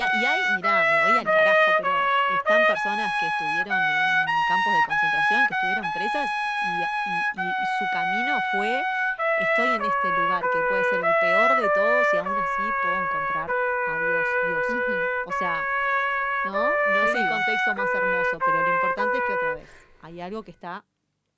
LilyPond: \new Staff \with { instrumentName = "trumpet" } { \time 4/4 \tempo 4 = 98 fis''4 e''4 dis''4 cis''4 | dis''8 gis''4. fis''4 ais''4 | gis''4 fis''8 gis''2~ gis''8 | fis''2. e''4 |
cis''4 b'4 e''4 d''4 | cis''2 b'2~ | b'4 cis''2 d''4 | fis''4 b'4 c''4 b'4 | }